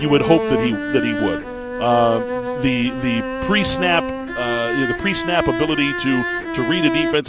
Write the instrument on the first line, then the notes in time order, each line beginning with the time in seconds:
cello
0.00 A3
0.70 D4
1.42 B3
2.84 C4
4.27 F4
4.98 E4
5.71 F4
6.43 E4